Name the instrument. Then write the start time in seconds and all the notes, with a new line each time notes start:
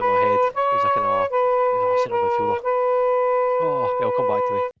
saxophone
0.00 B4
0.54 C#5
1.30 B4
2.09 A#4
2.62 B4